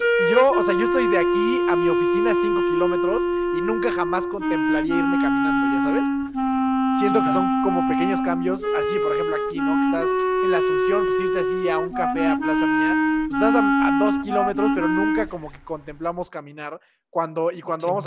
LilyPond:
\new Staff \with { instrumentName = "clarinet" } { \time 4/4 \tempo 4 = 126 ais'4 f'2.~ | f'1~ | f'4~ f'16 dis'4 cis'4.~ cis'16~ | cis'4~ cis'16 c'2~ c'8.~ |
c'2 gis'2 | cis'4 fis'2.~ | fis'4 b8 cis'8 dis'2 | cis'2 b8 cis'8 dis'4 | }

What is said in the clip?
Y yo, o sea, yo estoy de aquí a mi oficina 5 kilómetros y nunca jamás contemplaría irme caminando, ¿ya sabes? Siento que son como pequeños cambios, así por ejemplo aquí, ¿no? Que estás en la Asunción, pues irte así a un café a Plaza Mía, pues estás a, a dos kilómetros, pero nunca como que contemplamos caminar cuando, y cuando vamos